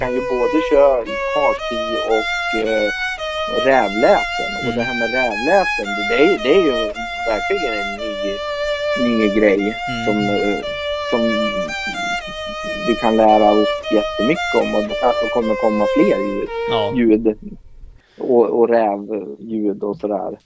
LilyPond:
\new Staff \with { instrumentName = "violin" } { \time 4/4 \tempo 4 = 113 b'2 cis''4 dis''4 | f''4 fis''4 dis''4 f''4~ | f''4 g''4 gis''4 f''4 | dis''4 f''2 d''4~ |
d''2 f''2 | d''2 g''8 f''8 dis''4~ | dis''4 d''4 dis''4 f''8 dis''8 | d''4 c''2 ais'4 | }